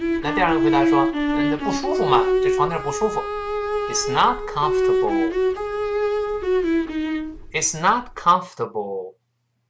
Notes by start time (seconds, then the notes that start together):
0.00 E4
0.23 D4
0.47 E4
1.13 D4
1.59 C#4
1.83 F#4
2.69 G#4
4.62 F#4
5.09 E4
5.31 F#4
5.55 G#4
6.42 F#4
6.63 E4
6.88 D#4